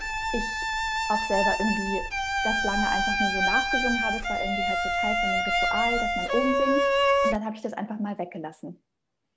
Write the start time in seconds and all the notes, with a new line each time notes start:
0.00 A5
2.11 G5
4.23 F5
6.28 C#5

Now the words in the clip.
ich auch selber irgendwie das lange einfach nur so nachgesungen habe. Es war irgendwie halt so Teil von dem Ritual, dass man oben singt. Und dann habe ich das einfach mal weggelassen.